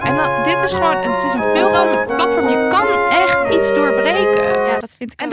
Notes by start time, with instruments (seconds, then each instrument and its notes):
0.00 tuba C#3, trombone F4, horn C#5, trumpet G#5
0.70 tuba F#3, trombone F#4, trumpet A#5
1.05 trombone F4
1.36 tuba G#3, trombone D#4, horn C5, trumpet G#5
2.06 tuba A#3, trombone C#4, horn A#4, trumpet F#5
2.41 tuba C4, trombone D#4
2.76 tuba C#4, trombone F4, horn G#4, trumpet F5
3.11 horn C#5
3.44 tuba G3, trombone A#4, trumpet D#5
4.13 tuba G#3, trombone G#4, horn C5
4.48 trombone F#4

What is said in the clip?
En dan dit is gewoon, het is een veel Dan- groter platform. Je kan echt Ja. iets doorbreken. Ja, dat vind ik En ook.